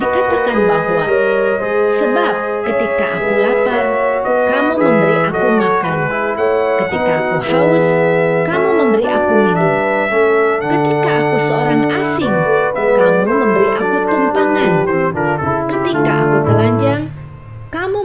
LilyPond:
<<
  \new Staff \with { instrumentName = "trumpet" } { \time 4/4 \tempo 4 = 113 dis''1~ | dis''4 e''2. | dis''4 e''4 dis''8 cis''8 b'4 | fis''2 e''2~ |
e''4 d''4 e''2 | fis''2. d''4 | e''8 d''8 c''4 d''8 c''8 b'4 | c''8 ais'8 a'8 g'8 f'4 e'4 | }
  \new Staff \with { instrumentName = "horn" } { \time 4/4 b'2 cis''4 c''4~ | c''4 cis''4 b'4 cis''4 | b'2 a'4 gis'4 | cis''4 b'8 fis'8 gis'2 |
a'4 fis'4 b'4 a'4~ | a'2. b'4~ | b'4 a'2 g'4~ | g'8 f'8 e'4. d'4 cis'8 | }
  \new Staff \with { instrumentName = "trombone" } { \time 4/4 fis'4 gis'4 ais'4 gis'4~ | gis'2. fis'4~ | fis'4 gis'4 fis'4. e'8~ | e'4 dis'4 b2 |
cis'4 d'2 cis'4 | d'2~ d'8 e'8 fis'4 | b4 e'4 d'2 | c'8 d'8 e'4 a2 | }
  \new Staff \with { instrumentName = "tuba" } { \time 4/4 b8 ais8 gis4 g4 gis4~ | gis4 cis'4 gis4 ais4 | b4 e4 fis4 gis4 | a4 b4 e2 |
a4 b8 a8 g4 a4 | d2 d'4 b8 a8 | gis4 a8 g8 fis4 g8 f8 | e8 d8 cis4 d4 a,4 | }
>>